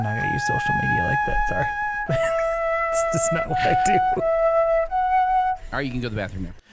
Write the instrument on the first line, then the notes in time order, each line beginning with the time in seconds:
flute
0.00 G#5
2.07 E5
3.47 F#5
4.17 E5
4.88 F#5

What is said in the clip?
not going to use social media like that. Sorry, it's just not what I do. All right, you can go to the bathroom now.